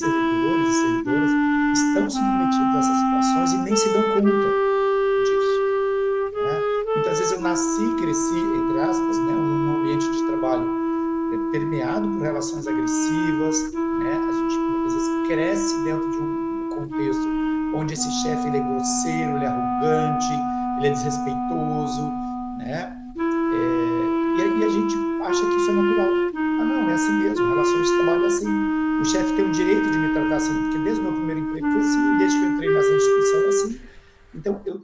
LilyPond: \new Staff \with { instrumentName = "clarinet" } { \time 4/4 \tempo 4 = 57 e'4 d'4 c'4. a'8 | g'2 gis'8 a'8 e'4~ | e'1 | dis'4 e'2. |
dis'4 b2.~ | b2 e'2 | f'4 dis'4 f'4 dis'4~ | dis'2 d'4 g'4 | }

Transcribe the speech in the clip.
servidores e servidoras estão submetidos a essas situações e nem se dão conta disso, né? Muitas vezes eu nasci e cresci, entre aspas, né, num ambiente de trabalho é, permeado por relações agressivas, né? A gente muitas vezes cresce dentro de um contexto onde esse chefe ele é grosseiro, ele é arrogante, ele é desrespeitoso, né? É, e, e, a gente acha que isso é natural. Ah, não, é assim mesmo, relações de trabalho é assim. O chefe tem o direito de me tratar assim, porque desde o meu primeiro emprego foi assim, desde que eu entrei nessa instituição é assim. Então, eu,